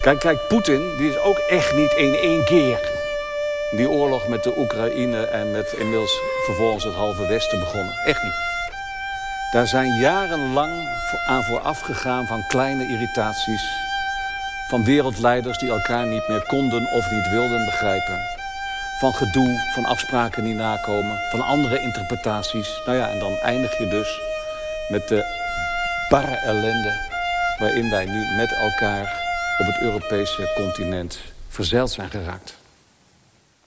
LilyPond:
\new Staff \with { instrumentName = "violin" } { \time 4/4 \tempo 4 = 62 d''1~ | d''2 c''4 dis''4 | f''4 g''2 f''4 | g''1 |
f''8 dis''8 f''2 g''4~ | g''4 f''2 dis''4~ | dis''2 f''4 g''4 | f''8 g''16 gis''16 g''4 f''4 dis''4 | }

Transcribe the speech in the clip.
Kijk, kijk, Poetin, die is ook echt niet in één keer die oorlog met de Oekraïne en met inmiddels vervolgens het halve Westen begonnen. Echt niet. Daar zijn jarenlang aan vooraf gegaan van kleine irritaties. Van wereldleiders die elkaar niet meer konden of niet wilden begrijpen van gedoe, van afspraken niet nakomen, van andere interpretaties. Nou ja, en dan eindig je dus met de barre ellende waarin wij nu met elkaar op het Europese continent verzeild zijn geraakt.